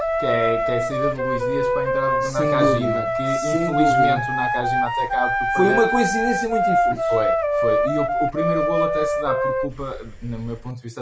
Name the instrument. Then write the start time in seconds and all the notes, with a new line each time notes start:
flute
0.00 E5
0.90 D5
1.17 C5
1.38 B4
1.85 C5
2.33 D5
2.80 E5
3.71 F5
4.15 G#5
4.62 G5
4.85 A#5
5.09 G5
6.48 F5
6.96 E5
7.42 D5
7.87 E5
8.07 F5
8.34 D5
9.25 C5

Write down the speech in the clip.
que é, que é a saída do Luís Dias para a entrada do Sem Nakajima, dúvida. que Sem infelizmente dúvida. o Nakajima até acaba por perder. Foi uma coincidência muito infeliz. Foi, foi. E o, o primeiro golo até se dá por culpa, no meu ponto de vista,